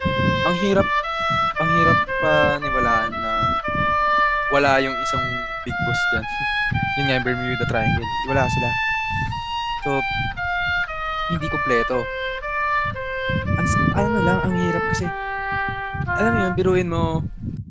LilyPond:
\new Staff \with { instrumentName = "oboe" } { \time 4/4 \tempo 4 = 116 c''4. d''8 e''4 d''4 | c''4 d''4 e''4 d''4~ | d''4 e''2 f''4 | gis''4 g''4 f''4 g''8 ais''8 |
a''2 ais''4 g''4 | f''4 dis''4 d''4 c''4 | d''4 c''4 d''4 ais'4 | a'4 g'2 f'4 | }